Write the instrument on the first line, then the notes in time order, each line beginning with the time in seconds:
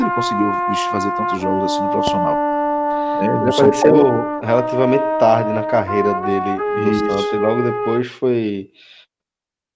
trombone
0.00 F4
1.40 D4
4.44 D#4
5.86 F4
6.22 F#4
6.57 G#4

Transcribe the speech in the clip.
ele conseguiu fazer tantos jogos assim no profissional. É, ele apareceu Paulo... relativamente tarde na carreira dele do Isso. Santos e logo depois foi